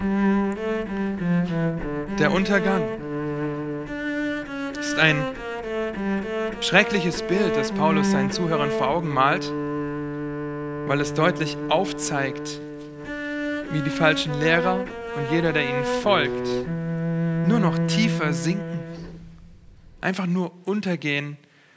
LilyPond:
\new Staff \with { instrumentName = "cello" } { \time 4/4 \tempo 4 = 101 g4 a8 g8 f8 e8 d8 g8 | a4 d4. d'4 cis'8 | d'8 c'8 ais8 a8 g8 a8 ais4 | a4 g4 a4 d4~ |
d1~ | d2 d'4 cis'4 | b4 ais4 b4 b,4 | e1 | }